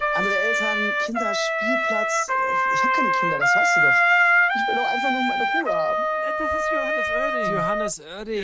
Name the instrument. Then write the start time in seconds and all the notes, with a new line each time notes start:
trumpet
0.00 D5
1.14 E5
2.28 C5
3.40 F5
4.49 G5
5.66 D#5